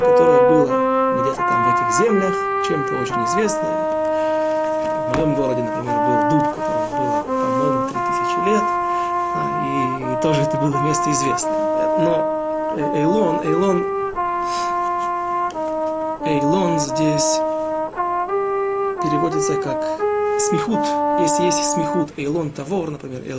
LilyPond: \new Staff \with { instrumentName = "trombone" } { \time 4/4 \tempo 4 = 87 b4 c'4 f'4 g'4~ | g'8 f'8 dis'2.~ | dis'8 d'4 dis'8 d'8 c'4 f'8~ | f'2~ f'8 dis'4 f'8~ |
f'8 dis'2 d'4 g'8~ | g'8 f'2 dis'4 d'8~ | d'8 dis'4. f'8 g'4 f'8 | g'8 dis'8 gis'4 d'2 | }